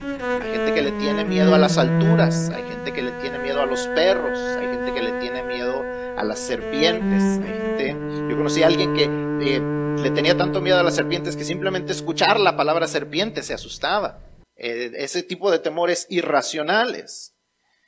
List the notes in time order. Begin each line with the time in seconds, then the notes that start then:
0.00 C#4
0.20 B3
0.42 A3
0.85 G#3
1.26 F#3
1.67 E3
2.53 B3
6.60 A3
7.00 G3
7.46 A3
7.87 D3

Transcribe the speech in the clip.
Hay gente que le tiene miedo a las alturas, hay gente que le tiene miedo a los perros, hay gente que le tiene miedo a las serpientes, hay gente, yo conocí a alguien que eh, le tenía tanto miedo a las serpientes que simplemente escuchar la palabra serpiente se asustaba. Eh, ese tipo de temores irracionales.